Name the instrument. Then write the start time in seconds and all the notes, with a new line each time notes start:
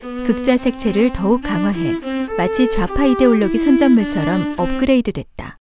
viola
0.02 B3
0.57 C4
1.42 D4
1.74 E4
2.02 C4
2.27 A4
2.88 G4
3.41 E4
3.98 D4
4.58 C4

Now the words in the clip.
극좌 색채를 더욱 강화해 마치 좌파 이데올로기 선전물처럼 업그레이드 됐다.